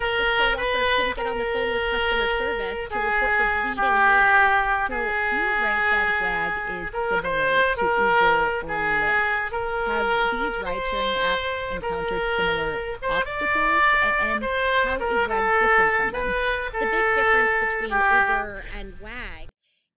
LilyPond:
\new Staff \with { instrumentName = "oboe" } { \time 4/4 \tempo 4 = 104 ais'4 b'4 ais'2~ | ais'4 gis'4. g'4.~ | g'8 gis'2.~ gis'8 | ais'8 c''4 ais'4. gis'4~ |
gis'8 ais'2 c''4.~ | c''8 ais'2 c''8 d''4~ | d''4 c''4 ais'8 a'4. | b'4 a'2 g'4 | }